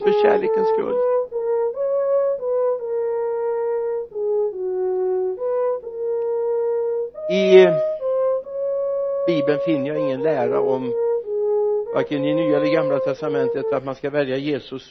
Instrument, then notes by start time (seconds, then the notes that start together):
horn
0.01 G#4
0.41 A4
0.85 B4
1.31 A#4
1.73 C#5
2.39 B4
2.79 A#4
4.11 G#4
4.52 F#4
5.37 B4
5.83 A#4
7.14 D#5
7.99 C5
8.43 C#5
9.93 C5
10.17 A#4
10.36 G#4
10.81 A#4
11.23 G#4
11.85 A#4
12.10 C5
13.18 A#4
13.59 A4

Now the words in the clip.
för kärlekens skull. I bibeln finner jag ingen lära om varken i nya eller gamla testamentet att man ska välja Jesus